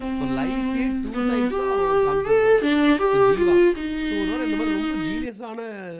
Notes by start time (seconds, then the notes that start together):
0.00 C4
1.14 B3
1.50 G4
2.25 A4
2.61 D4
2.99 G4
3.37 F4
3.75 D#4